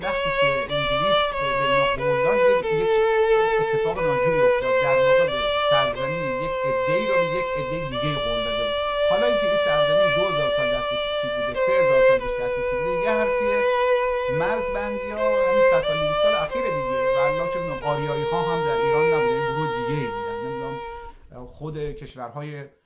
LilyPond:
\new Staff \with { instrumentName = "violin" } { \time 4/4 \tempo 4 = 91 cis''4 d''4 cis''4 b'4 | a'2 b'4 c''4 | d''4 c''2. | d''1~ |
d''4. c''4 b'4.~ | b'2. c''4 | d''4 c''2 ais'4~ | ais'1 | }